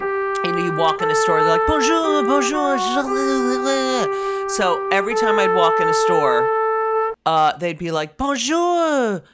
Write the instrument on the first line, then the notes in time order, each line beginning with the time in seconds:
trombone
0.00 G4
0.99 A4
2.03 G4
2.53 F#4
3.06 G4
5.10 A4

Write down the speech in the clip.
you know, you walk in a store, they're like, bonjour, bonjour. So every time I'd walk in a store, uh, they'd be like, bonjour.